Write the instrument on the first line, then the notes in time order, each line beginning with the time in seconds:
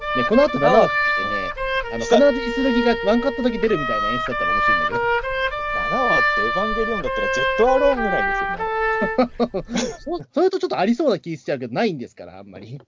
oboe
0.00 D5
0.32 C5
0.46 D5
1.56 C5
1.83 A#4
3.68 D#5
4.30 D5
4.91 A#4
5.22 C5
5.50 D5
7.04 C5
7.65 B4
7.95 G4
8.58 A4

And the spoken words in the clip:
でこの後7話かけてね、あの必ずイスルギがワンカットだけ出るみたいな演出だったら面白いんだけど。7話ってエヴァンゲリオンだったらジェットアローンぐらいですよ、まだ。そ それとちょっとありそうな気しちゃうけど、ないんですから、あんまり。